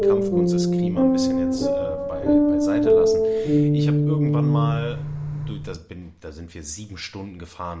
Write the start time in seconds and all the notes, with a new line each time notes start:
0.00 G3
0.31 F3
0.96 C4
1.60 C#4
2.25 D4
2.84 A3
3.45 D3